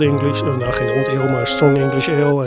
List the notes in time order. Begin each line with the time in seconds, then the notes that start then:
0.00 G#2 C4 D#4 G#4
0.59 G#3 G#4 C5 D#5
1.19 C#4 C#5 F5
1.47 C4
1.76 A#3 C#4 F#5
2.06 A#4